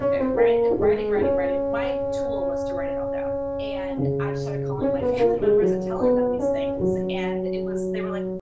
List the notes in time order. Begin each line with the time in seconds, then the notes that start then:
0.00 C#4
0.19 C4
0.36 A#3
0.80 G#3
1.21 C#4
3.98 C#3
4.81 C#4
5.01 B3
5.18 A#3
5.41 G#3
5.61 F#3
6.00 B3
6.39 C#4
6.80 F#3